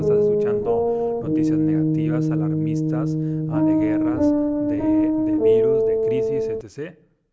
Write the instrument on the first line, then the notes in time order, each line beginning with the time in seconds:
tuba
0.00 G#3
0.65 A#3
1.23 D#3
3.51 D#4
4.16 D4
4.79 D#4
5.38 A3